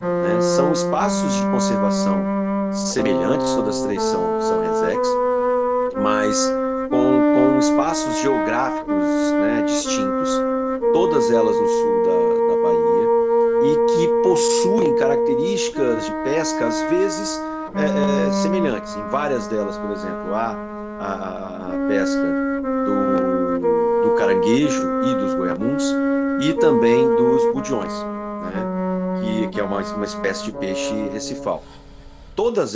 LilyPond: \new Staff \with { instrumentName = "bassoon" } { \time 4/4 \tempo 4 = 61 f4 g2 c4 | a4 b4 c'4 d'4 | dis'4 d'4 c'4 ais4~ | ais1 |
dis'2 g4 gis4~ | gis2 cis'4 c'4 | ais4 c'4 cis'4 ais4 | gis4 fis4 gis4 cis4 | }